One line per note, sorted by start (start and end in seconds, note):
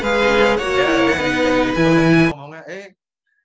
0.00 0.58 G#3
0.00 0.60 G#4
0.00 0.57 B4
0.00 0.56 F5
0.56 1.16 A#3
0.56 0.86 F#4
0.56 1.15 C#5
0.56 1.72 F#5
0.86 1.15 E4
1.15 1.74 B3
1.15 1.76 D#4
1.15 2.31 B4
1.74 2.31 E3
1.74 2.31 E4
1.74 2.31 G#5